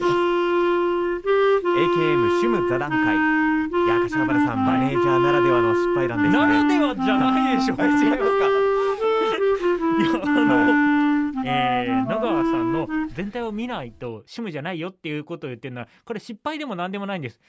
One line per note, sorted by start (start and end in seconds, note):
0.00 1.21 F4
1.23 1.61 G4
1.61 2.84 F4
2.87 3.69 D#4
3.69 4.08 F4
4.08 4.28 D#4
4.28 4.48 D4
4.52 4.91 C4
4.91 6.12 F4
6.12 6.94 D4
6.94 7.76 C4
7.76 8.17 D4
8.17 8.97 G4
8.97 9.37 A4
9.37 9.58 G4
9.59 9.78 F4
9.78 10.18 E4
10.22 11.33 D4
11.33 11.43 C4
11.43 11.83 B3
11.83 12.04 C4
12.04 12.24 A3
12.24 12.85 E4
12.85 13.05 D#4